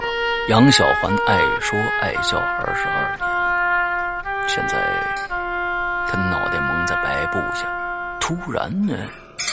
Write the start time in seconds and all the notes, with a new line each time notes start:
0.00 A#4
0.56 G#4
1.07 A#4
1.60 G#4
2.13 F4
2.64 G4
3.19 F4
4.23 G4
5.28 F4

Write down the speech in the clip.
杨小环爱说爱笑二十二年了。现在，他脑袋蒙在白布下，突然呢，